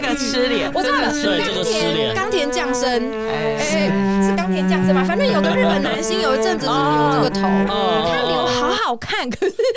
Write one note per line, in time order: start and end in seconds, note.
0.00 0.73 C#4
0.74 1.46 D4
1.46 2.20 A3
2.20 2.92 B3
2.92 3.65 A3
3.68 4.38 G3
4.38 5.10 F#3
5.10 5.83 G3
5.85 6.59 A3
6.61 7.31 D3
7.31 7.67 G3
7.69 8.04 A3
8.04 8.77 B3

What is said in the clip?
这个吃脸，我知道这个吃脸，冈田降生，哎。哎，是冈田降生吗？反正有个日本男星，有一阵子是留这个头，他留好好看， 可是